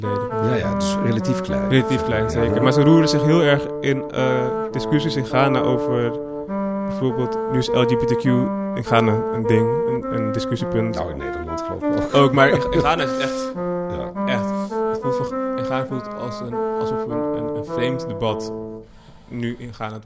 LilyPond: \new Staff \with { instrumentName = "bassoon" } { \time 4/4 \tempo 4 = 102 b8 a8 g4 fis8 g8 a4 | d2. a4 | a,4 d2 g4 | a4 ais4 g4 a4 |
ais4 c'4 f4 f'8 e'8 | d'8 c'8 b4 c'4 f4 | g4 a8 b8 c'4 gis4 | a4 d4 e4 a,4 | }